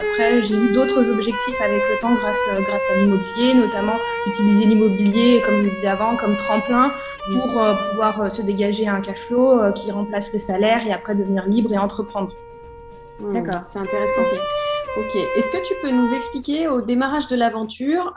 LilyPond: \new Staff \with { instrumentName = "violin" } { \time 4/4 \tempo 4 = 117 gis'4 g'4. b'8 c''4 | b'4 c''4 ais'2~ | ais'2 c''4 cis''4~ | cis''2 d''2 |
ais'1~ | ais'1~ | ais'2. c''4 | d''4 c''2 ais'4 | }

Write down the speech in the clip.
après, j'ai eu d'autres objectifs avec le temps grâce, euh, grâce à l'immobilier, notamment utiliser l'immobilier, comme je le disais avant, comme tremplin pour pouvoir se dégager un cash flow qui remplace le salaire et après devenir libre et entreprendre. Mmh, D'accord, c'est intéressant. Ok. Est-ce que tu peux nous expliquer au démarrage de l'aventure,